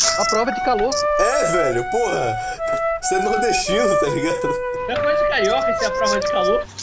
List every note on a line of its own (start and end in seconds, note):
0.02 0.45 E5
0.45 0.87 F#5
0.89 1.31 D5
1.31 1.71 E5
1.71 2.57 F#5
2.57 2.99 E5
3.00 3.64 F#5
3.65 4.05 D5
4.05 4.91 B4
4.92 5.35 D5
5.36 5.78 E5
5.78 6.20 C5
6.20 6.63 D5